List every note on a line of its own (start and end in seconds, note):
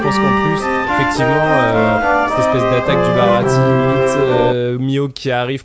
0.00 0.58 G3
0.00 0.85 G4
0.00 0.58 D5
0.00 0.60 A#5
0.58 0.87 C4
0.58 0.88 D#5
0.58 1.17 A5
0.87 1.15 D4
0.87 1.15 F4
0.87 1.16 F5
1.15 1.43 D#4
1.15 2.02 D#4
1.15 1.44 A#4
1.15 1.73 G5
1.44 1.72 C4
1.44 1.73 D#5
1.73 1.99 A3
1.73 2.02 C5
1.73 2.29 F5
1.99 2.27 B3
1.99 2.28 D4
1.99 2.58 D5
2.28 2.86 C4
2.28 2.57 D#4
2.28 2.83 D#5
2.57 2.85 G4
2.57 3.14 C5
2.83 3.15 F3
2.83 3.16 G#4
2.83 3.40 D5
3.14 3.42 G3
3.14 3.27 G4
3.14 3.40 B4
3.27 3.42 F4
3.40 3.98 C3
3.40 4.28 E4
3.40 4.52 G4
3.40 4.52 C5
3.98 4.27 C4
4.28 4.52 A#3
4.28 4.52 D4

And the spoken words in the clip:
pense qu'en plus, effectivement, euh, cette espèce d'attaque du Barati, mythe euh, Mihawk qui arrive